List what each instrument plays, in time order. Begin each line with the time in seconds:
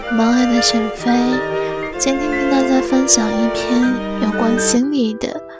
0.00 cello A#3, viola A#4, violin D5 F5
0.47 viola G#4
0.98 cello D#3, viola G4, violin A#4 D#5
1.91 cello A3, viola F4, violin C5 F5
2.88 cello A#3, violin A#4 D5
3.36 cello A3
3.82 cello G3, viola D#4, violin D#5
4.31 violin A4